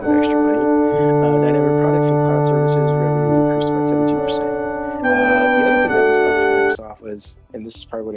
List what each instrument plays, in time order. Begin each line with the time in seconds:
0.00 trombone D4, tuba D4, horn A4, trumpet F#5
0.92 tuba D3
3.27 tuba D4
4.15 tuba C#4
5.01 tuba B3, horn B4, trumpet G5
5.89 tuba A3, horn F#4, trumpet F#5
6.33 horn G4